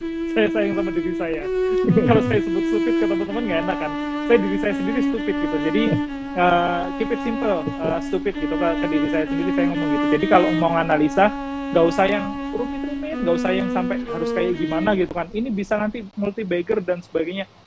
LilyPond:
\new Staff \with { instrumentName = "viola" } { \time 4/4 \tempo 4 = 128 e'2. fis'4 | b4 e'2 d'4~ | d'2 cis'4 d'4~ | d'4 cis'2.~ |
cis'4.~ cis'16 d'2 cis'16~ | cis'8. d'4 dis'4 cis'4~ cis'16~ | cis'1 | b2 ais4 dis'4 | }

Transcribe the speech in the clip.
Saya sayang sama diri saya. Kalau saya sebut stupid ke teman-teman nggak enak kan. Saya diri saya sendiri stupid gitu. Jadi uh, keep it simple, uh, stupid gitu ke, ke diri saya sendiri saya ngomong gitu. Jadi kalau mau analisa nggak usah yang rumit-rumit, nggak usah yang sampai harus kayak gimana gitu kan. Ini bisa nanti multi bagger dan sebagainya,